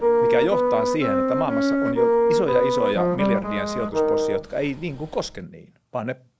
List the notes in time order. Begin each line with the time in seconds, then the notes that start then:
0.00 A#3
0.48 B3
0.99 C4
1.46 C#4
1.94 A#3
2.45 B3
2.94 F3
3.16 G3
3.42 G#3
3.92 D#3